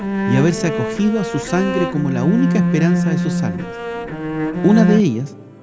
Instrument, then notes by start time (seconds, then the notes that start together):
cello
0.00 G3
0.49 A3
0.98 A#3
1.46 C4
1.93 F3
3.60 A#3
4.10 D#3
4.54 F3